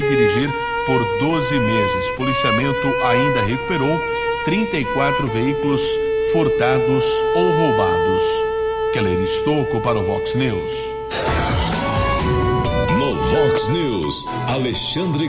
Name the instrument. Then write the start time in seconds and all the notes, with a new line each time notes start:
violin
0.00 G#4
0.45 A#4
1.29 B4
2.20 C#5
2.61 B4
3.49 A#4
4.82 B4
5.27 A4
11.80 C#5
12.23 F#4
12.70 B4
13.12 A4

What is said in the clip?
dirigir por 12 meses. Policiamento ainda recuperou 34 veículos furtados ou roubados. Keller Estocco para o Vox News. No Vox News, Alexandre